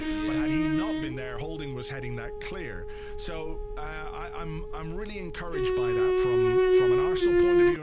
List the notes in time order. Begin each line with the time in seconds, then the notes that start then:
0.00 D#4
1.10 G#4
5.54 F#4
7.19 F4